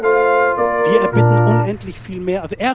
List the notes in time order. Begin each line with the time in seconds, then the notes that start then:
0.00 A3 F4 C5 F5
0.56 A#3 A#4 D5
1.11 A#2 D4 F4 A#4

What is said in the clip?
Wir erbitten unendlich viel mehr. Also er